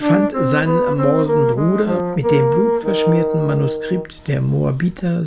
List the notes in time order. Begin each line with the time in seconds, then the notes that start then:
0.00 D4
0.32 C4
0.64 B3
0.97 C4
1.26 A#3
1.55 G#3
1.85 F3
2.22 A#3
2.82 D#3